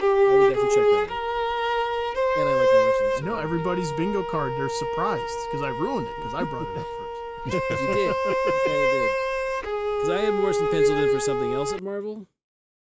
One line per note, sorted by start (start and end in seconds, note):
0.00 0.54 G4
0.54 1.08 G#4
1.08 2.14 A#4
2.14 3.21 C5
3.21 7.49 A#4
7.49 9.63 C5
9.64 11.78 G#4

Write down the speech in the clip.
I would definitely check that out. And I like Morrison. I know that would be- everybody's bingo card. They're surprised because I ruined it because I brought it up first. You did. You kind of did. Because I had Morrison penciled in for something else at Marvel,